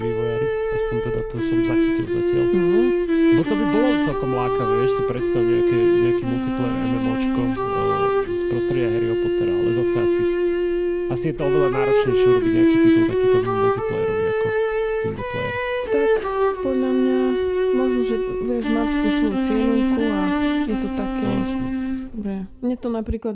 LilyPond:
\new Staff \with { instrumentName = "viola" } { \time 4/4 \tempo 4 = 87 a'2 e'4 f'4~ | f'8 e'8 d'4 g'4. f'8~ | f'4 c'2 g'4 | f'1~ |
f'8 fis'8 gis'8 fis'8 e'4 fis'8 g'8 | a'2 b'4 a'8 g'8 | fis'2. d'4 | c'4 d'4 c'2 | }